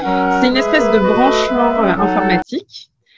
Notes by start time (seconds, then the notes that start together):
0.00 F#3 C#4 A#4 F#5
0.49 G#3 G#4 E5
0.55 B4
0.76 A#3
0.99 B3 F#4 D#5
1.22 A3
1.46 G#3 B3 E5
1.74 C#4
1.95 F#3 D#4 A4 F#5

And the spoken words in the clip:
C'est une espèce de branchement euh, informatique